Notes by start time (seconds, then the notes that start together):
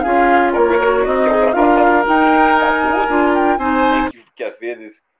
0.00 C#4 F4 G#4 F5
0.52 A#3 A#4 C#5
0.80 F#4
1.04 C4 D#4 D#5
1.29 G#4
1.52 D4 F4 A#4 F5
2.05 D#4 G5
2.57 G#5
3.08 D4 F4
3.34 G5
3.57 C4 D#4 C5 G#5